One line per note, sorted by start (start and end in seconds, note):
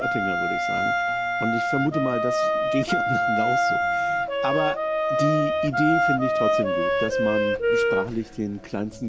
0.00 1.89 F5
1.90 2.85 D#5
2.88 4.27 F5
4.27 4.75 C#5
4.75 5.69 D#5
5.72 6.18 F5
6.18 6.63 D#5
6.63 7.09 C#5
7.09 7.56 C5
7.59 8.07 A#4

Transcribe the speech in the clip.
Oettinger, würde ich sagen. Und ich vermute mal, das ging anderen auch so. Aber die Idee finde ich trotzdem gut, dass man sprachlich den kleinsten